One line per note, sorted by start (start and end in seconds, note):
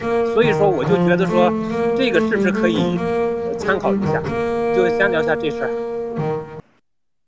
0.00 0.43 A#3
0.43 0.85 D#3
0.87 1.28 F3
1.28 1.70 A3
1.70 2.12 A#3
2.12 2.33 A3
2.33 2.54 G3
2.54 2.75 A3
2.76 2.96 F3
2.96 3.60 A#3
3.62 3.82 G#3
3.82 4.03 G3
4.04 4.25 D#3
4.27 6.17 A#3
6.17 6.60 D#3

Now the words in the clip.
所以说我就觉得说，这个是不是可以，呃，参考一下？就先聊下这事儿。